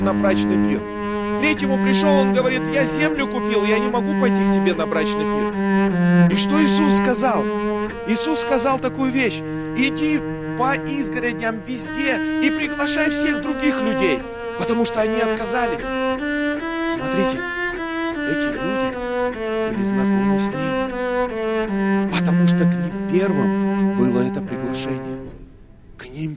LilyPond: \new Staff \with { instrumentName = "cello" } { \time 4/4 \tempo 4 = 76 gis,4 gis4 g4 dis4 | gis4 g4 gis4 g8 f8 | g4 gis4 ais4 dis4~ | dis2. dis'4 |
d'4 c'4 ais4 a8 ais8 | c'8 d'8 e'8 c'8 f'8 e'8 d'8 c'8 | b8 a8 g4 c'8 b8 a8 g8 | f4 g2 c4 | }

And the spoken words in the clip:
на брачный пир. Третьему пришел, он говорит, я землю купил, я не могу пойти к тебе на брачный пир. И что Иисус сказал? Иисус сказал такую вещь, иди по изгородям везде и приглашай всех других людей, потому что они отказались. Смотрите, эти люди были знакомы с Ним, потому что к ним первым было это приглашение. К ним